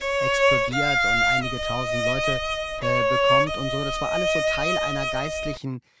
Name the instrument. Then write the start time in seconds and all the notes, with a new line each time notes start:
violin
0.01 C#5
0.72 F5
1.41 D#5
2.82 C#5
3.46 D#5